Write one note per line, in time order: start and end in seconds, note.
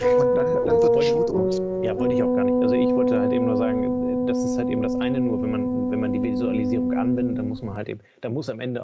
0.00 0.66 B3
0.66 1.32 A#3
1.32 1.97 F#3
1.97 7.74 B3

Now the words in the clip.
Und dann, dann wird ein Schuh draus. Ja, wollte ich auch gar nicht. Also ich wollte halt eben nur sagen, das ist halt eben das eine nur, wenn man, wenn man die Visualisierung anwendet, dann muss man halt eben, da muss am Ende